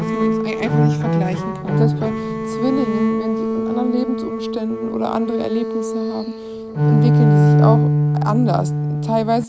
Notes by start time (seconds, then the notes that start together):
0.00 A3
0.68 D3
1.01 E3
1.36 F#3
1.68 D3
2.03 A3
6.75 D3